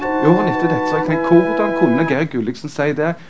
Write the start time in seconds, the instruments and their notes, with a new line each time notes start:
0.00 tuba D#4, trombone F#4, horn C5, trumpet A5
0.53 horn B4
1.06 tuba E4, trombone E4, trumpet G#5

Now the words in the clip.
I årene etter dette så har jeg tenkt hvordan kunne Geir Gulliksen si det?